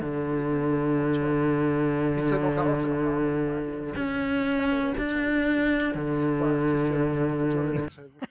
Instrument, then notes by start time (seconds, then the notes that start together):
cello
0.00 D3
3.95 C#4
4.98 D4
5.94 D3